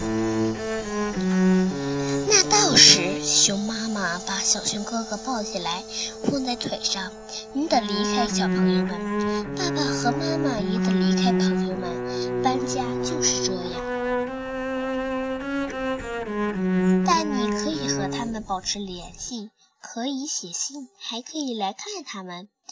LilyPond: \new Staff \with { instrumentName = "cello" } { \time 4/4 \tempo 4 = 105 a,4 a8 gis8 fis4 cis4 | d2 a2~ | a1~ | a4. gis4 fis4 gis8~ |
gis8 cis2 fis4.~ | fis8 b,2.~ b,8 | b4 c'2 cis'8 c'8 | ais8 gis8 fis4 gis4 cis4 | }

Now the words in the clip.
那到时。熊妈妈把小熊哥哥抱起来，放在腿上。你得离开小朋友们。爸爸和妈妈也得离开朋友们，搬家就是这样。但你可以和他们保持联系，可以写信，还可以来看他们。